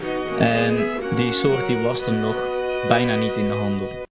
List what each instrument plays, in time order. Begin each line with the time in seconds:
0.00 double bass B3, viola D#4, violin F#4 D#5
0.28 double bass A#3, viola C#4
0.47 double bass G#3, viola B3, violin G#4
0.76 violin E5
1.00 double bass A#3, viola C#4, violin F#4 F#5
1.48 double bass F#3, viola F#4, violin A#4
1.97 double bass B3, violin B4 D#5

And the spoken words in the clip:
En die soort die was er nog bijna niet in de handel.